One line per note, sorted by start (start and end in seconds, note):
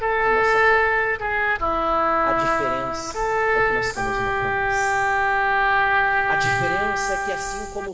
0.00 1.18 A4
1.19 1.59 G#4
1.59 3.14 E4
3.14 3.93 A4
3.95 7.88 G4